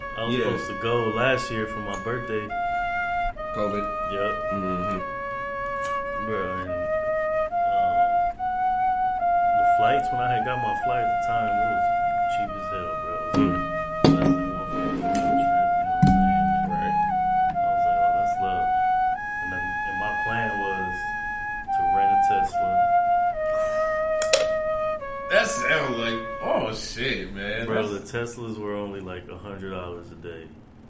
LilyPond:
\new Staff \with { instrumentName = "flute" } { \time 4/4 \tempo 4 = 72 cis''2. f''4 | dis''2 cis''2 | dis''4 f''4 fis''4 f''4 | fis''8 gis''8 f''2 dis''4~ |
dis''2 f''4 fis''4 | gis''8 fis''8 f''4 fis''4 gis''4~ | gis''2 g''4 f''4 | dis''2 cis''2 | }